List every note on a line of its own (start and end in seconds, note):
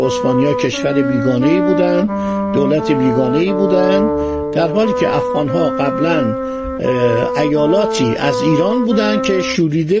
0.00 0.68 B3
0.71 1.39 C#4
1.39 2.06 D4
2.06 2.75 G3
2.76 3.44 A3
3.44 4.80 D3
4.81 5.45 B3
5.45 6.81 C4
6.83 7.51 B3
7.54 8.18 A3
8.18 8.87 B3
8.89 9.56 C4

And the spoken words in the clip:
عثمانیا کشور بیگانه ای بودن دولت بیگانه ای بودن در حالی که افغانها قبلا ایالاتی از ایران بودند که شوریده